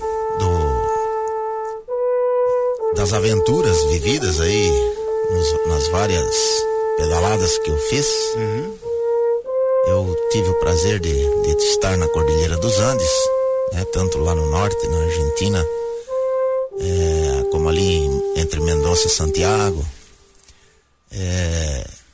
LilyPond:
\new Staff \with { instrumentName = "horn" } { \time 4/4 \tempo 4 = 97 a'2. b'4~ | b'8 a'16 gis'16 a'4. gis'16 fis'16 gis'4 | a'1~ | a'2~ a'16 ais'4 c''8.~ |
c''16 ais'4. gis'4. ais'8.~ | ais'16 c''2 ais'4.~ ais'16~ | ais'2 c''4 g'4~ | g'2 a'4 g'4 | }